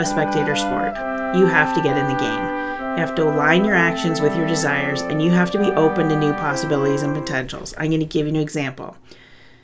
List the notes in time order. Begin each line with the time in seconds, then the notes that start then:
0.00 G3 D4 B4 G5
0.49 F5
0.91 C4 G4 E5
1.41 A5
1.84 B3 D4 G5
2.77 C4 E5
3.24 B3
3.70 A3 A4
4.17 G3
4.62 F3 D5
5.52 G3 B3 G4
6.45 C3 E4 C5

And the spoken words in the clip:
a spectator sport. You have to get in the game. You have to align your actions with your desires and you have to be open to new possibilities and potentials. I'm going to give you an example